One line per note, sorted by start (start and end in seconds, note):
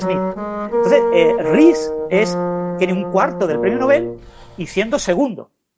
0.00 0.35 F#3
0.35 0.69 G#3
0.70 1.40 A#3
1.40 2.10 D#3
2.10 3.47 F3
3.47 4.17 A#2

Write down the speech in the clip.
Smith. Entonces, eh, Rees es, tiene un cuarto del premio Nobel y siendo segundo.